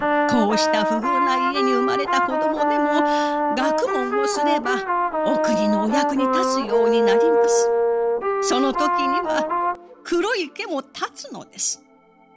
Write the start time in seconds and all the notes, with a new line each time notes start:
0.00 D4
0.50 D#4
1.03 F4
1.54 G4
2.07 F4
2.30 D#4
2.57 D4
3.59 D#4
3.86 G4
4.11 G#4
4.35 D4
4.64 G4
4.87 F4
5.12 D#4
5.89 D4
6.16 C4
6.67 A#3
8.21 G4
8.74 F4
9.24 D#4
9.49 F4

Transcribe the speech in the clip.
こうした不遇な家に生まれた子供でも、学問をすれば、お国のお役に立つようになります。その時には、黒い毛も立つのです。